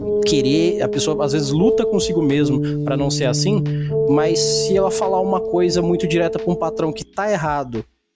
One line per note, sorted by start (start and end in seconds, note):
0.00 1.56 G#3
1.58 2.34 A3
2.34 3.89 D3
3.89 7.01 A3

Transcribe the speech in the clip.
querer, a pessoa às vezes luta consigo mesmo para não ser assim, mas se ela falar uma coisa muito direta para um patrão que tá errado